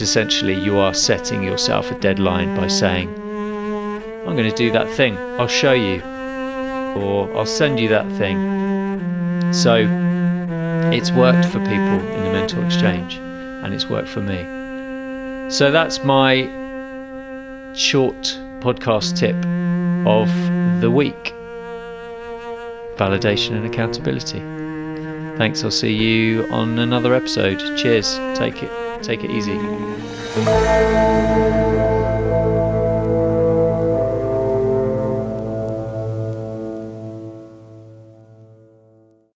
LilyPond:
\new Staff \with { instrumentName = "cello" } { \time 4/4 \tempo 4 = 60 d'4 b4 g4 gis4 | a4 b4 c'4 a4 | g4 f4. e8 f8 g8 | a8 f8 c'2.~ |
c'2. f4~ | f4 ais2 ais,4 | dis2 dis'4. d'8 | c'8 ais8 gis4 ais4 dis4 | }